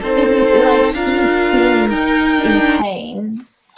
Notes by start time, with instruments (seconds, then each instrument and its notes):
0.00 cello C4, viola D#4, violin A4 C5
0.93 cello D4, viola F4, violin A#4 F5
1.88 cello D#4, viola D#4, violin G5
2.37 viola D4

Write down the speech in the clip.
didn't like he seemed in pain,